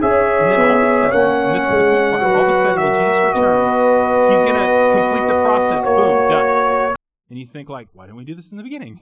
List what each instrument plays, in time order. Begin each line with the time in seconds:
0.00 tuba C#4, trombone G#4, horn C#5, trumpet E5
0.56 tuba B3
1.11 tuba A#3, trombone C#4, trumpet F#5
1.69 tuba G#3
2.19 tuba F#3, trombone F#4, horn B4
2.77 horn A#4, trumpet E5
3.33 tuba B3, horn B4, trumpet D#5
5.82 tuba A#3, horn C#5, trumpet C#5